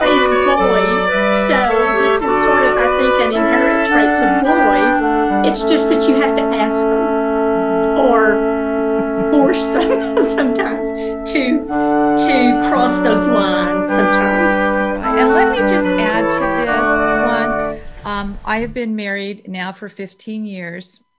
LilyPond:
<<
  \new Staff \with { instrumentName = "flute" } { \time 4/4 \tempo 4 = 108 d''2 e''2 | d''2 e''4 fis''4 | g''4 fis''4 e''2~ | e''1~ |
e''1~ | e''4 fis''2 d''4~ | d''4 b'2 a'4 | b'4 cis''4 d''2 | }
  \new Staff \with { instrumentName = "oboe" } { \time 4/4 b'8 cis''8 d''2 cis''4 | a'4 b'4 a'2 | g'4 a'2.~ | a'1~ |
a'1~ | a'1~ | a'4 g'2 e'8 fis'8 | g'8 b'8 a'8 g'8 fis'2 | }
  \new Staff \with { instrumentName = "clarinet" } { \time 4/4 fis'4 a'4 b'4 a'8 g'8 | fis'2 e'4 d'8 cis'8 | d'2 cis'2~ | cis'1~ |
cis'1~ | cis'4 d'2.~ | d'2. c'4 | d'4 e'4 a2 | }
  \new Staff \with { instrumentName = "bassoon" } { \time 4/4 b4 fis4 g4 a4 | d4 b4 cis'4 d'4 | b4 a8 g8 a2~ | a1~ |
a1~ | a4 d2 fis4~ | fis4 g2 a4 | g8 fis8 e4 d2 | }
>>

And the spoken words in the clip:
raised boys so this is sort of, I think, an inherent trait to boys. It's just that you have to ask them mm-hmm. or force them sometimes to to cross those lines sometime. Right. And let me just add to this one. Um, I have been married now for 15 years